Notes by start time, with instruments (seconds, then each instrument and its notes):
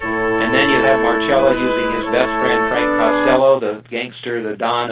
0.00 bassoon A2, clarinet E4, oboe A4, flute C#5
0.67 bassoon A3
1.36 bassoon G#3, oboe B4, flute B4
2.01 bassoon A3, oboe A4, flute C#5
2.70 bassoon B3, clarinet D4, flute D5
3.05 oboe G#4